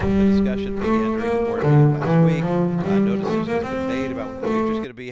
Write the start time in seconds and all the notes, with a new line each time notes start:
0.00 G3
0.82 A3
1.19 A#3
1.62 D3
2.05 E3
2.42 F3
2.84 G3
3.28 A3
3.47 A#3
3.62 C4
4.45 A3